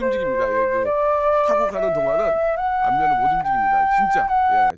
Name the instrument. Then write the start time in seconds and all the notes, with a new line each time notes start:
flute
0.00 C5
0.85 D5
1.73 E5
2.56 F#5
3.43 G5
4.28 F#5